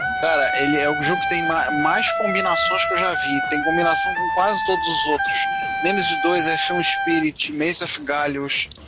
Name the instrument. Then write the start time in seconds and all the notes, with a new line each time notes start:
trumpet
0.00 F#5
1.02 G5
1.55 F#5
2.06 E5
3.12 F#5
3.63 G5
4.15 A5
5.17 G5